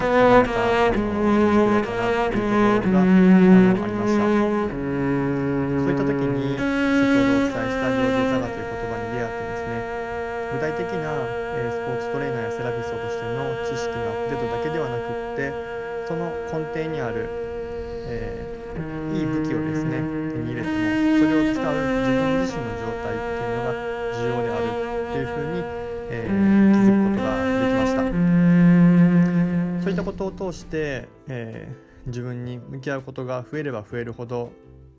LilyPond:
\new Staff \with { instrumentName = "cello" } { \time 4/4 \tempo 4 = 64 b8 ais8 gis4 ais8 gis8 fis4 | gis4 cis2 cis'4 | c'4 ais2.~ | ais1~ |
ais1 | dis2 dis'4 c'4 | ais1 | g4 c'4 f2 | }